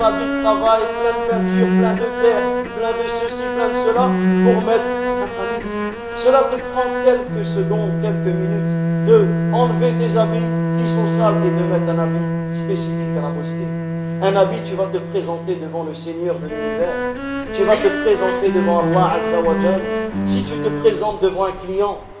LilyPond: \new Staff \with { instrumentName = "cello" } { \time 4/4 \tempo 4 = 91 cis'4 ais4 fis4 b4 | ais4 b4 fis4 b4 | ais8 gis8 ais4 b4 e4~ | e1~ |
e1~ | e1~ | e4 a8 b8 cis'8 a8 d'8 b8 | g8 e8 a8 g8 a8 g,8 d4 | }